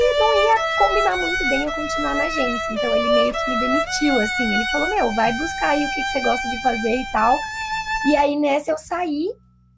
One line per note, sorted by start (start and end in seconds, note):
0.00 0.55 D5
0.56 1.10 E5
1.10 1.65 F#5
1.67 2.75 E5
2.75 3.31 D5
3.33 3.86 E5
3.86 4.95 F#5
4.95 7.16 G5
7.17 8.25 A5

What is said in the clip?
não ia combinar muito bem eu continuar na agência. Então ele meio que me demitiu, assim. Ele falou: Meu, vai buscar aí o que, que você gosta de fazer e tal. E aí nessa eu saí,